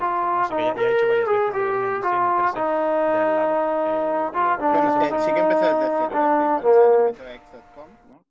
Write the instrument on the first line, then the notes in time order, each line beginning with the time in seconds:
trombone
0.00 F4
0.50 D#4
0.76 A#4
1.26 G#4
1.53 G4
2.02 F4
2.54 D#4
4.33 F4
4.59 D4
5.10 D#4
6.12 D4
6.62 A#3